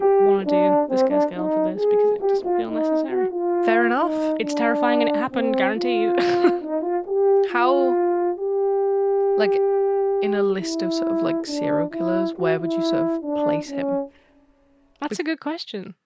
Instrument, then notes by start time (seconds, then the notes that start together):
horn
0.00 G4
0.45 D4
0.88 C4
1.09 D4
1.36 D#4
1.75 G#4
2.20 G4
2.44 F4
2.66 D#4
3.09 F#4
3.30 F4
3.96 D#4
4.41 D4
5.30 C4
5.74 F4
6.61 D#4
6.81 F4
7.06 G4
7.49 F4
8.37 G4
10.58 E4
11.47 D4
11.90 E4
12.37 F#4
12.58 E4
13.21 D4
13.66 C#4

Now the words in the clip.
want to do the scare scale for this because it doesn't feel necessary. Fair enough. It's terrifying and it happened, guaranteed. How, like, in a list of sort of like serial killers, where would you sort of place him? That's a good question.